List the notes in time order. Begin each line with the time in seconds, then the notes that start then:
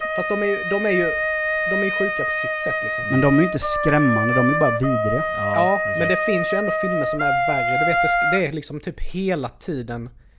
0.00 D#5
3.61 D5
4.82 D#5
7.18 F5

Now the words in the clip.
Fast de är ju... De är ju, de är ju sjuka på sitt sätt liksom. Men de är ju inte skrämmande, de är bara vidriga. Ja, Ja, men det finns ju ändå filmer som är värre. Du vet, det är liksom typ hela tiden